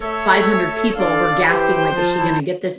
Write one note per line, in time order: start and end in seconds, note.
0.00 0.95 A3
0.00 1.44 A4
0.00 0.96 C#5
0.00 0.94 E5
0.94 1.43 D3
0.94 1.46 D5
0.94 1.42 F5
1.45 1.90 E3
1.45 1.95 G4
1.45 2.40 C5
1.45 1.95 G5
1.90 2.38 F3
1.90 2.16 F4
1.90 2.40 A5
2.16 2.40 E4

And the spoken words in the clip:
500 people were gasping, like, is she going to get this?